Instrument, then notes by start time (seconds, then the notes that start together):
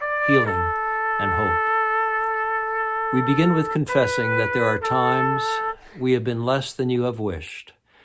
trumpet
0.00 D5
0.46 A4
3.87 B4
4.81 A4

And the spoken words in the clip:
healing and hope. We begin with confessing that there are times we have been less than you have wished,